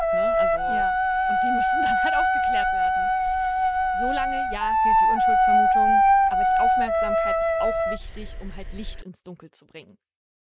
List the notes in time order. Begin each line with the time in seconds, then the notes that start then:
0.00 E5
0.57 F#5
4.59 A5
5.16 F#5
5.72 G5
6.29 F#5
6.86 E5